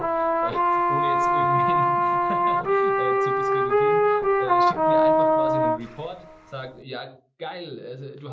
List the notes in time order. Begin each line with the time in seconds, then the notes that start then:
0.00 E4
0.53 F4
2.64 G4
3.69 G#4
4.22 G4
4.48 F4
4.74 D#4